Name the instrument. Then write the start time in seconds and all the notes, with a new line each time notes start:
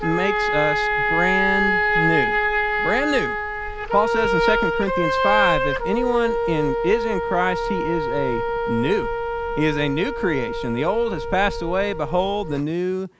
oboe
0.00 G#4
3.89 A#4
4.86 C5
5.79 A#4